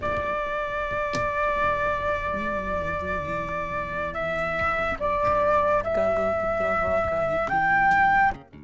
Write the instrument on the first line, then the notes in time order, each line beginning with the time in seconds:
flute
0.01 D5
4.14 E5
4.99 D5
5.83 E5
7.48 G5